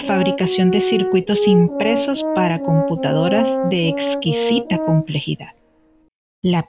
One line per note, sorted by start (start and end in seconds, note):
0.00 0.38 C#4
0.38 1.24 F#4
1.26 1.67 G#4
1.67 2.10 C#4
2.10 2.53 D#4
2.54 2.93 C#4
2.93 3.78 C4
3.81 4.23 C#4
4.23 4.64 A#3
4.64 5.07 D#4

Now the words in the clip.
fabricación de circuitos impresos para computadoras de exquisita complejidad. La